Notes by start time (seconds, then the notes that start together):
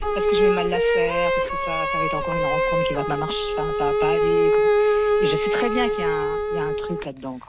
0.02 G#4
0.73 A#4
1.09 C5
1.48 C#5
2.22 C5
2.95 G#4